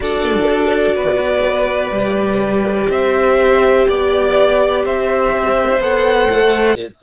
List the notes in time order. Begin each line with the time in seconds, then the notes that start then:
0.00 D4 F#4 A4 D5
0.95 B3 B4
1.91 G3 G4
2.89 C4 C5 E5
3.88 B3 D5
4.85 C4 C5 E5
5.79 B3 A4 F#5
6.30 A3